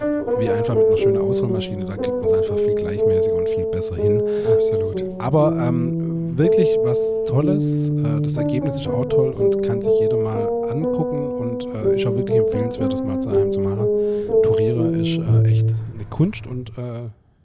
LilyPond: \new Staff \with { instrumentName = "tuba" } { \time 4/4 \tempo 4 = 122 d'8 b8 ais8 a8 g4 fis4 | b8 a8 gis4 a2 | gis4 a4 fis4 e4~ | e4 a2 d4~ |
d4 d'8 cis'8 b8 a8 g4 | a4 ais4 b2 | g4 a8 b8 c'4 g4 | gis4 a4 e4 a,4 | }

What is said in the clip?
wie einfach mit einer schönen Ausrollmaschine. Da kriegt man es einfach viel gleichmäßiger und viel besser hin. absolut. Aber ähm, wirklich was Tolles. Äh, das Ergebnis ist auch toll und kann sich jeder mal angucken und äh, ist auch wirklich empfehlenswert, das mal zu Hause zu machen. Turiere ist äh, echt eine Kunst und äh,